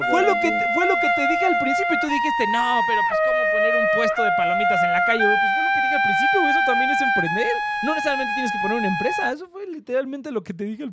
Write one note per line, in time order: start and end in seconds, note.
0.00 2.07 F5
2.08 3.10 A#5
3.10 4.13 D#5
4.15 5.18 F5
5.18 7.24 G5
7.24 9.31 G#5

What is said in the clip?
o fue, lo que te, fue lo que te dije al principio y tú dijiste, no, pero pues cómo poner un puesto de palomitas en la calle? Pues fue lo que te dije al principio, eso también es emprender. No necesariamente tienes que poner una empresa, eso fue literalmente lo que te dije al